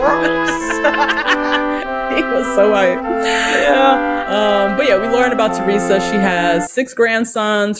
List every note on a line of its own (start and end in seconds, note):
0.00 0.60 E3
0.00 1.23 E4
0.00 0.60 G#4
0.00 0.60 B4
0.60 1.20 A3
0.60 1.20 A4
0.60 1.20 C5
1.20 1.82 B3
1.20 1.81 D4
1.20 3.02 G4
1.20 1.81 D5
1.81 3.62 C4
1.81 2.42 C4
1.81 3.02 E5
2.42 3.03 B3
3.02 3.62 A3
3.02 3.63 A4
3.02 4.24 F5
3.62 4.23 B3
3.62 4.22 D4
3.62 5.45 G4
4.24 4.85 C4
4.24 6.34 C4
4.24 5.45 E5
4.85 5.45 C3
5.45 6.66 F3
5.45 6.67 A4
5.45 6.67 F5
6.34 6.65 D4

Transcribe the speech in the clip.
Gross. he was so hype. yeah. Um, but yeah, we learned about Theresa. She has six grandsons.